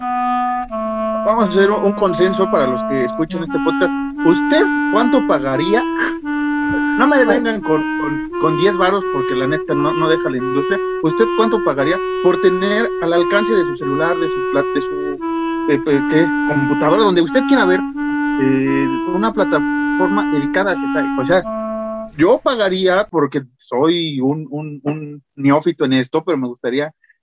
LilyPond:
\new Staff \with { instrumentName = "clarinet" } { \time 4/4 \tempo 4 = 87 b4 a4 gis4 a4~ | a8. fis16 cis'4 d'2 | e'4 d'2 dis'4 | f'4 fis'4 f'4 fis'4 |
f'4 fis'2 f'4 | fis'2 e'4 d'4~ | d'4 cis'4 d'4 e'4 | d'2 cis'4 a4 | }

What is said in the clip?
Vamos a hacer un consenso para los que escuchan este podcast. ¿Usted cuánto pagaría? No me vengan con, con, 10 varos porque la neta no, deja la industria. ¿Usted cuánto pagaría por tener al alcance de su celular, de su, de su eh, ¿qué? computadora, donde usted quiera ver eh, una plataforma dedicada a Getai? O sea, yo pagaría porque soy un, un, neófito en esto, pero me gustaría